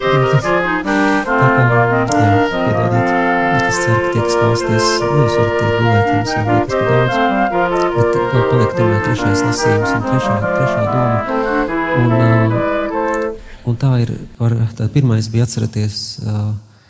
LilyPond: <<
  \new Staff \with { instrumentName = "flute" } { \time 4/4 \tempo 4 = 144 dis''4 d''8 c''8 ais'4 c''4 | d''8 dis''8 f''4 dis''4 f''4~ | f''4 c''4 d''4 c''4 | d''2 f''4 g''8 f''8 |
dis''4 f''4. dis''8 d''8 c''8~ | c''2 ais'2 | c''4 d''2 c''4 | b'4 e''4 d''4 c''4 | }
  \new Staff \with { instrumentName = "oboe" } { \time 4/4 c''8 ais'8 gis'4 g'4 f'4~ | f'4 ais'2 a'4~ | a'2 ais'4 c''4 | ais'1 |
c''2 ais'8 a'8 ais'4~ | ais'4 a'4 f'4 g'8 f'8 | dis'4 f'4 e'4. fis'8 | gis'4 a'4 b'4 a'4 | }
  \new Staff \with { instrumentName = "clarinet" } { \time 4/4 g'4 f'8 dis'8 d'4 c'4 | ais8 c'8 d'4 c'8 ais8 c'4~ | c'4 f'2.~ | f'2~ f'8 d'8 dis'8 f'8 |
g'4 c'4 f'2 | g'4 f'8 dis'8 d'4 dis'8 cis'8 | c'8 ais8 gis8 a8 b4 c'8 d'8 | e'1 | }
  \new Staff \with { instrumentName = "bassoon" } { \time 4/4 c'4 f4 g4 a4 | ais4 d8 dis8 f2~ | f2 ais4 a4 | ais2. dis'8 d'8 |
c'8 ais8 a8 g8 f4 ais4 | dis4 f4 ais,4 dis4 | gis8 g8 f4 gis4 a4 | e4 c'4 gis4 a4 | }
>>